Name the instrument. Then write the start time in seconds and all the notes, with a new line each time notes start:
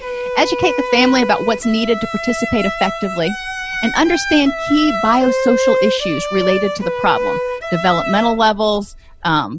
violin
0.00 B4
1.61 E5
3.21 F#5
4.04 G5
4.45 E5
5.20 C5
5.99 D5
6.80 B4
7.60 E5